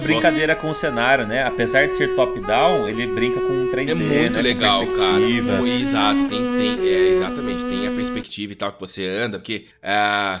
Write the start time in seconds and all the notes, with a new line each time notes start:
0.01 D#4
0.47 G#4
1.46 F#4
2.42 G#4
2.93 F#4
3.86 B3
4.84 F#4
5.31 B3
5.79 C#4
6.30 B3
6.77 F#3
7.25 B3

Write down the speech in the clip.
brincadeira com o cenário, né? Apesar de ser top-down, ele brinca com 3D, É muito né? legal, cara. Exato, tem, tem, é, exatamente, tem a perspectiva e tal que você anda, porque ah,